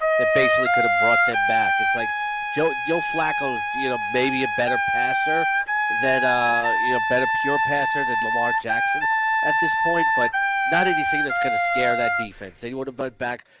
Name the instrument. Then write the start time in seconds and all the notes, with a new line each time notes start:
trumpet
0.00 D#5
0.65 F5
1.33 G5
1.97 G#5
4.65 G5
5.66 G#5
6.63 A5
8.68 G5
9.00 A5
10.32 G5
11.28 F5